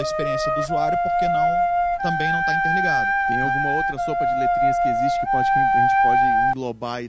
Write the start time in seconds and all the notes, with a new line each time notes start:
0.00 D#5
0.68 F5
1.98 G5
3.96 F5
5.24 G5